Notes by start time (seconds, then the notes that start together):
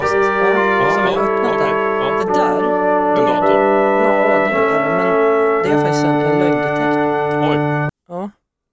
0.00 G3 G4 A#4 D5
0.55 F4
1.12 E4 A4 C#5
2.26 F#3 D4 D5
3.38 G3 B4 E5
4.51 A3 C#4 A4
5.64 D3 D4 F#5